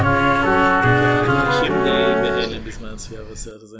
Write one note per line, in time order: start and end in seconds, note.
0.00 0.42 C#3
0.00 0.83 C#4
0.00 0.44 F4
0.00 0.42 C#5
0.42 0.83 F#3
0.42 1.25 F#4
0.42 0.82 A4
0.82 1.24 B2
0.82 1.25 D4
0.82 1.65 G#4
1.25 1.67 C#3
1.25 1.45 C#4
1.25 1.67 F4
1.45 1.66 B3
1.67 2.50 F#3
1.67 2.50 A3
1.67 2.51 C#4
1.67 2.50 F#4